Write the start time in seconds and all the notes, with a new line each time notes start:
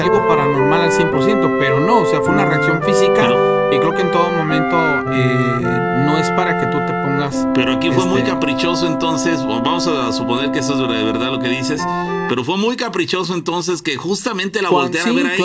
0.00 F#3 A3 A4 C5
0.52 G3 D4 G4 B4
1.10 C4 E5
1.66 A3 A4
2.25 D3 F5
2.80 G3 B3 G4 D5
3.90 G4 B4 G5
4.47 C4 C5 F5
5.04 C3 E5
5.57 F3 A4 F5
7.28 C4 E4 G5
11.77 F3 F4 A5
12.07 G4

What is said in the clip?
algo paranormal al 100%, pero no, o sea, fue una reacción física Pero- y creo que en todo momento eh, no es para que tú te pongas... Pero aquí fue muy este, caprichoso entonces, vamos a suponer que eso es de verdad lo que dices, pero fue muy caprichoso entonces que justamente la Juan, volteara sí, a ver a ella,